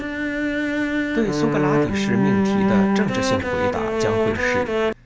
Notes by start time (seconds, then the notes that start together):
0.00 D4
1.26 D3
1.88 G3
3.08 C4
3.42 B3
3.73 A3
4.36 B3
4.66 A3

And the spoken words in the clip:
对苏格拉底式命题的政治性回答将会是。